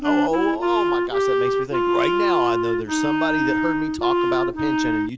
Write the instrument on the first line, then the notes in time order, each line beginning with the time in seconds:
clarinet
0.00 D4
0.29 E4
0.58 F4
1.10 G4
1.70 F4
2.85 D#4
3.98 F4
4.52 D#4